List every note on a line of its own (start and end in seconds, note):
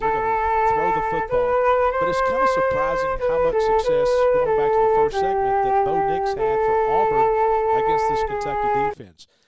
0.00 1.28 A4
1.29 1.91 B4
1.91 3.18 C5
3.19 3.51 B4
3.51 3.83 A4
3.83 4.45 B4
4.45 5.09 A4
5.12 6.38 G4
6.38 8.27 A4
8.27 8.91 G#4